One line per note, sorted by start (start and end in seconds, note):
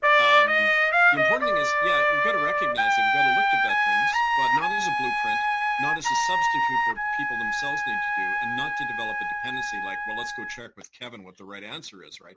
0.02 0.47 D5
0.47 0.92 D#5
0.92 1.15 F5
1.16 1.39 D#5
1.40 2.76 D5
2.76 3.68 G5
3.68 4.13 G#5
4.13 4.59 A#5
4.61 5.99 G#5
6.04 6.94 A#5
6.94 10.62 G#5